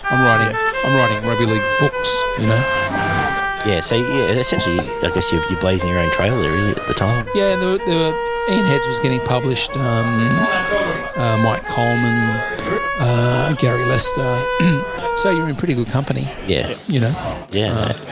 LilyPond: \new Staff \with { instrumentName = "oboe" } { \time 4/4 \tempo 4 = 124 g'4 a'8 c''4 b'8 c''4 | b'4 c''4 g'2 | b'4 c''4 ais'2 | c''4 cis''4 dis''8 cis''8 b'4 |
ais'1 | cis''2. c''4 | gis'2 cis''4 b'4 | cis''4 b'2 ais'4 | }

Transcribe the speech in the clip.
I'm writing. I'm writing rugby league books. You know. Yeah, so yeah, essentially, I guess you're, you're blazing your own trail there, really, at the time. Yeah, and there were, there were Ian Heads was getting published. Um, uh, Mike Colman, uh, Gary Lester. so you're in pretty good company. Yeah, You know, yeah, uh,